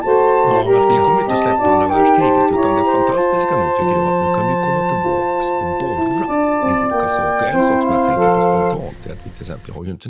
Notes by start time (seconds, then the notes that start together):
0.00 A3 F#4 C5 A5
0.63 G3 G4 A#4 A#5
1.26 C4 D#5 A5
1.57 D4 F#4 D5
1.89 D#4 G4 A#4 G5
2.18 C5 A5
2.51 E4 C#5 A#5
2.84 C5
3.15 F4 A5
3.78 F3
5.04 F4
5.95 E4
6.27 D4 D5
6.61 C4
6.89 A#3 G5
7.52 C4 E4 C5
7.84 F5
8.14 F3 A4